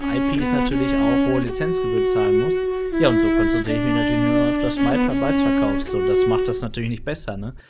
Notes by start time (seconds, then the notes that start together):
0.00 C#4
0.39 B3
0.71 C#4
1.48 F#4
2.92 E4
3.67 D4
4.76 C#4
4.92 B3
5.10 C#4
5.87 F#4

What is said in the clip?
IPs natürlich auch hohe Lizenzgebühren zahlen muss. Ja, und so konzentriere ich mich natürlich nur auf das Meistverkaufs. So, das macht das natürlich nicht besser, ne?